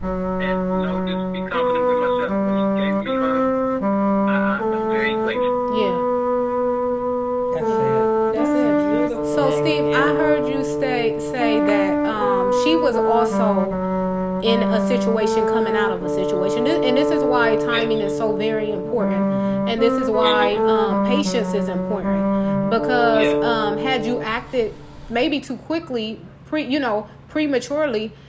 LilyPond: \new Staff \with { instrumentName = "bassoon" } { \time 4/4 \tempo 4 = 79 fis2 b4 g4 | c'4 g4 a4 b4~ | b2 a4 d'4 | d2. d'4 |
b4 a8 g8 fis4 g4 | a4 d2.~ | d4 g4 c'8 b8 a8 g8 | fis4 g4 d2 | }